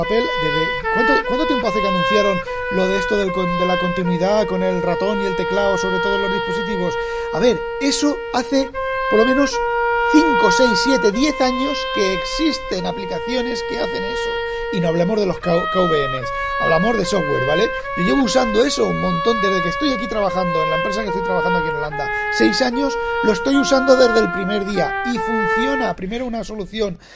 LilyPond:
\new Staff \with { instrumentName = "oboe" } { \time 4/4 \tempo 4 = 74 b'4 a'8 b'8 c''4 b'4 | c''4 ais'2.~ | ais'2~ ais'8. c''4 ais'16~ | ais'4.~ ais'16 c''2 ais'16~ |
ais'2. dis''4 | cis''4 c''4 cis''8 c''8 cis''4~ | cis''4 c''4 ais'4 gis'4 | ais'4 f'4. g'8 a'4 | }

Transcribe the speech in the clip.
Apple, desde ¿cuánto, ¿cuánto tiempo hace que anunciaron lo de esto del, de la continuidad con el ratón y el teclado sobre todos los dispositivos? A ver, eso hace por lo menos 5, 6, 7, 10 años que existen aplicaciones que hacen eso. Y no hablemos de los KVMs, hablamos de software, ¿vale? Yo llevo usando eso un montón, desde que estoy aquí trabajando, en la empresa que estoy trabajando aquí en Holanda, 6 años, lo estoy usando desde el primer día y funciona. Primero una solución